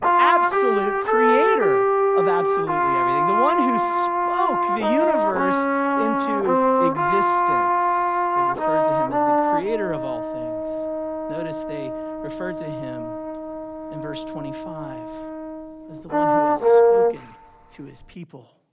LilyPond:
\new Staff \with { instrumentName = "trombone" } { \time 4/4 \tempo 4 = 112 f'4 g'4 a'4 g'4~ | g'4 f'2.~ | f'4 dis'4 cis'2 | c'4 f'2. |
dis'4 d'4 dis'2~ | dis'1~ | dis'1~ | dis'2 d'4 ais4 | }